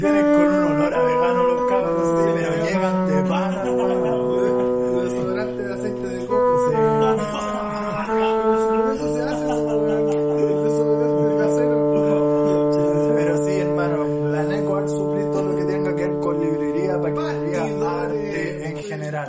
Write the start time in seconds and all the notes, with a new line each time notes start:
0.02 D4
0.92 B3
1.81 E3
2.71 F#3
3.59 B2
6.28 B3
6.71 A3
7.16 G#3
8.06 A3
8.97 D3